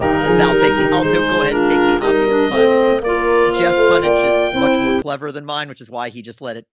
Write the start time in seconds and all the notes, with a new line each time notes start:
0.00 D#3 D#4 G4 A#4
0.24 F3 G#4
0.49 G3 A#4
0.76 D#3 G4
1.01 G#3 G#4 C5
1.50 D4 F4 A#4
2.00 G3 D#4 A#4 D#5
2.29 D4
2.49 A3 C4 C5
3.01 A#3 F4 A#4 D5
3.52 C5 F5
3.77 A3
4.02 A#3 D5 G5
4.52 C4 E4 C5
4.83 G4